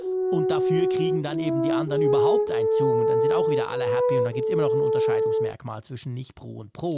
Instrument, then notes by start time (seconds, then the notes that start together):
horn
0.00 F#4
1.27 E4
1.86 G#4
2.46 A4
3.69 B4
4.31 A4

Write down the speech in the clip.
Und dafür kriegen dann eben die anderen überhaupt ein Zoom und dann sind auch wieder alle happy und dann gibt es immer noch ein Unterscheidungsmerkmal zwischen nicht Pro und Pro.